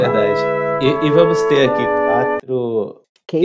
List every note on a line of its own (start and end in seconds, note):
0.00 0.80 G#3
0.00 1.62 E4
0.00 0.82 B4
0.00 0.82 E5
0.82 1.61 A3
0.82 1.62 A4
0.82 1.63 C#5
1.61 2.40 B3
1.61 2.40 D4
1.61 2.40 G#4
1.61 2.40 D5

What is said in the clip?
É verdade. E, e vamos ter aqui quatro Case.